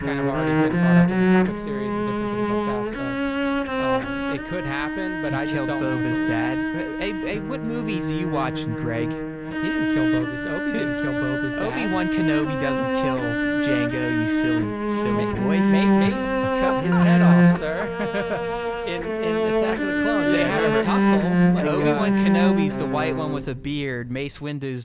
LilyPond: \new Staff \with { instrumentName = "cello" } { \time 4/4 \tempo 4 = 82 cis8 dis8 f8 fis8 gis2 | cis'4 c'8 cis'8 dis'2~ | dis'2 dis2~ | dis4 dis'4 d'2 |
dis'4 c'4 d'4 dis'4 | gis4 g4 c'4 f4 | ais2 a4 d'4 | a8 g8 f8 d8 g4 c4 | }